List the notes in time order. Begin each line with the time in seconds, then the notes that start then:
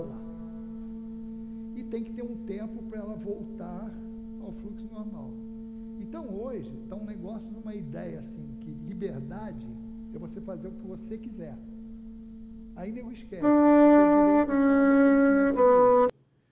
0.00 A3
13.40 D4
14.46 C#4
15.55 B3